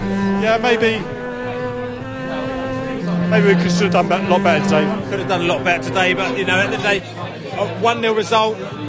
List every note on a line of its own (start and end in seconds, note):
0.00 0.47 G3
0.48 0.98 A3
1.01 2.01 B3
2.01 3.00 C4
3.00 3.99 F3
3.99 4.98 G3
4.98 6.98 C3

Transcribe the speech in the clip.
yeah, maybe maybe we could should have done a lot better today. Could have done a lot better today, but you know, at the end of the day, a one 0 result.